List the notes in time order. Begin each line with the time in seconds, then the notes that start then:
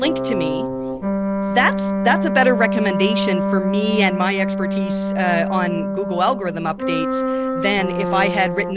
0.00 C3
1.01 G3
6.77 C4
7.76 F3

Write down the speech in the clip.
link to me that's that's a better recommendation for me and my expertise uh, on Google algorithm updates than if I had written